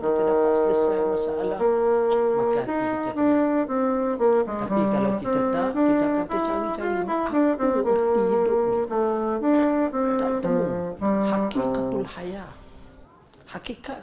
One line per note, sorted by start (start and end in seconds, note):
0.00 1.57 D#3
1.58 2.62 A#3
2.66 3.15 D#4
3.15 3.67 D4
3.67 4.18 C4
4.18 4.44 A#3
4.46 4.68 G#3
4.68 5.20 G3
5.23 5.73 C4
5.73 6.25 D4
6.28 6.79 E4
6.79 7.05 F4
7.06 7.31 E4
7.31 7.57 D4
7.57 7.83 C4
7.83 8.88 A#3
8.88 9.40 A3
9.40 9.91 D4
9.91 10.42 C4
10.42 10.94 F3
11.00 11.52 G3
11.53 12.05 C3